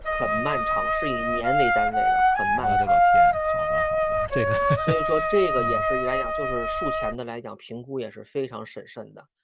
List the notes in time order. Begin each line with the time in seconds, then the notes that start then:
0.04 D#5
1.43 F5
1.91 F#5
2.35 G#5
2.61 F#5
2.85 F5
3.32 D#5
4.30 C#5
4.76 D#5